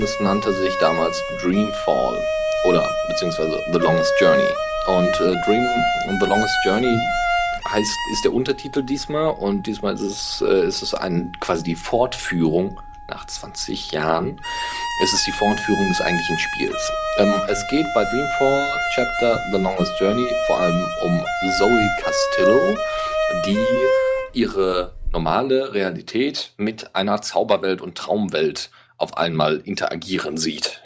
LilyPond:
\new Staff \with { instrumentName = "violin" } { \time 4/4 \tempo 4 = 79 cis''2 dis''2~ | dis''4 cis''4 dis''4 f''4 | fis''4 f''4 ais''4 gis''4~ | gis''1~ |
gis''2. ais''4 | gis''2 dis''4 f''4~ | f''2 dis''2 | f''4 cis''4 dis''4 c''4 | }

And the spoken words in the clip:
Das nannte sich damals Dreamfall oder beziehungsweise The Longest Journey. Und äh, Dream und The Longest Journey heißt, ist der Untertitel diesmal und diesmal ist es, äh, ist es ein, quasi die Fortführung nach 20 Jahren. Es ist die Fortführung des eigentlichen Spiels. Ähm, es geht bei Dreamfall Chapter The Longest Journey vor allem um Zoe Castillo, die ihre normale Realität mit einer Zauberwelt und Traumwelt auf einmal interagieren sieht.